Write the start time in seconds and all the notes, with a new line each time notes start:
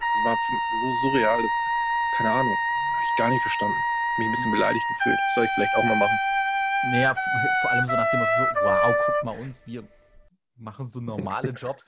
0.00 A#5
4.99 G5
7.15 F#5
7.87 E5
8.55 D5